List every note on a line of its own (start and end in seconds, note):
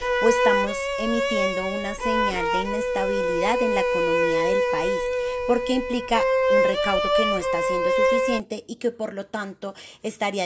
0.01 0.66 B4
0.66 1.98 C#5
1.99 2.32 B4
2.34 2.64 A#4
2.64 6.10 B4
6.12 6.73 C5
6.73 7.39 D5
7.41 8.40 C5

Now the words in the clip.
o estamos emitiendo una señal de inestabilidad en la economía del país porque implica un recaudo que no está siendo suficiente y que por lo tanto estaría